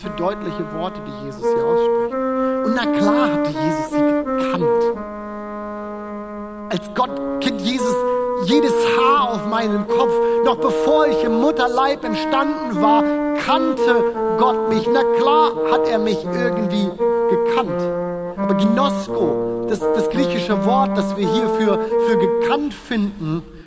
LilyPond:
\new Staff \with { instrumentName = "bassoon" } { \time 4/4 \tempo 4 = 85 gis2 ais4 c'4 | d'4 dis'8 d'8 c'8 ais8 gis4~ | gis2 cis4 b4 | ais4 gis4 ais4 dis4~ |
dis4 dis'4 d'4 c'8 ais8 | a4 ais4 dis4 f4 | ais4 f4 g4 ais,4 | dis8 f8 g4 a4 ais4 | }